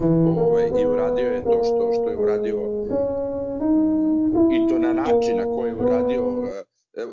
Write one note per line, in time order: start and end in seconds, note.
0.00 0.36 E3
0.36 0.71 A#3
0.71 1.44 B3
1.45 2.16 A#3
2.16 2.88 G#3
2.89 3.60 C#4
3.60 4.32 D#4
4.34 5.05 E4
5.05 5.77 A#3
5.79 6.51 B3